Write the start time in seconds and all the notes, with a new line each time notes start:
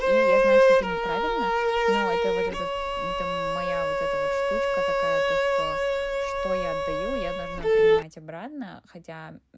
0.00 C5
0.82 A#4
2.53 C#5
7.62 A4